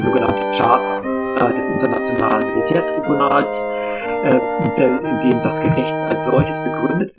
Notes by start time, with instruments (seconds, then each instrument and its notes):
0.00 tuba G3, trombone D4, horn B4, trumpet G5
1.02 trombone C4, tuba C4, horn G4, trumpet D#5
1.51 trombone D4
2.01 trombone D#4
2.54 tuba A#3
3.02 tuba G#3, horn C5, trumpet F5
4.00 tuba A#3, trombone D4, horn A#4
4.99 tuba D#3, trombone D#4, trumpet G5